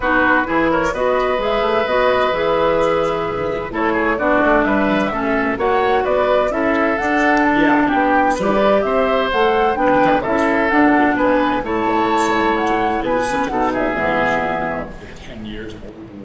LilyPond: <<
  \new Staff \with { instrumentName = "flute" } { \time 4/4 \tempo 4 = 129 b'4. cis''8 dis''4 e''4 | dis''4 e''2. | cis''4 d''4 e''2 | fis''4 d''4 e''4 fis''4 |
a''4 g''4 d''4 e''4 | fis''4 g''4 e''4 fis''4 | gis''4 a''2 fis''4 | gis''4 fis''8 e''2~ e''8 | }
  \new Staff \with { instrumentName = "oboe" } { \time 4/4 fis'4 gis'8 ais'8 b'2~ | b'1 | a'8 gis'8 fis'4 b'4 a'4 | cis''4 b'4 a'2~ |
a'4 g'4 b'4 c''4~ | c''4 b'4 a'2 | b'4 cis''2. | b'4 a'8 gis'2~ gis'8 | }
  \new Staff \with { instrumentName = "clarinet" } { \time 4/4 dis'4 e'4 fis'4 gis'4 | fis'4 gis'2. | e'4 d'2 cis'4 | fis'2 e'4 d'4~ |
d'2 g'2 | a'4 d'4 e'4 d'4~ | d'4 e'2.~ | e'8 cis'8 dis'4 b2 | }
  \new Staff \with { instrumentName = "bassoon" } { \time 4/4 b4 e4 b4 gis8 a8 | b4 e2. | a4 b8 a8 g4 a4 | ais4 b4 cis'4 d'4~ |
d'4 b4 g4 c'4 | a4 b4 cis'4 d'4 | b4 a2. | b4 b,4 e2 | }
>>